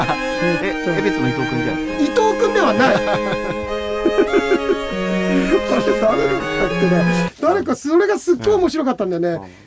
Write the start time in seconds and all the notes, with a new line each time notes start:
0.00 C4 D#4 C5 G#5
0.35 D4
0.65 D#4 A#4 G5
1.25 D#3
1.84 G#3 C5 G#5
3.67 G#4 D#5
4.26 C#4 C#5 F5
4.57 D#5
4.87 F#3 A#4
5.48 G#3 G#4 C5
6.07 C#3 C#5 F5
6.40 D#3 F#5
6.69 F3 G#5
7.01 B4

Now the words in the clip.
ええっと。エベツの伊藤君じゃないですか？伊藤君ではない。あれ誰だったっけな。誰かそれがすっごい面白かったんだよね。